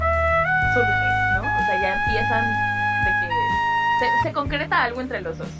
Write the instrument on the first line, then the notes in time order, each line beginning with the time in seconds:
trumpet
0.00 E5
0.45 F#5
1.42 G#5
3.29 A#5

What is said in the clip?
surge, ¿no? O sea, ya empiezan de que se, concreta algo entre los dos.